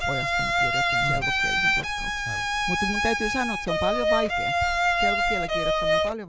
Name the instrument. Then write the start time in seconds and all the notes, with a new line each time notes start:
violin
0.00 F5
1.21 G5
1.83 G#5
3.67 D#5
4.29 F5
5.48 D#5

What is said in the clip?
pojasta mä kirjoitin Mm. selkokielisen blokkauksen. Mutta mun täytyy sanoa, että se on paljon vaikeampaa. Selkokielellä kirjoittaminen on paljon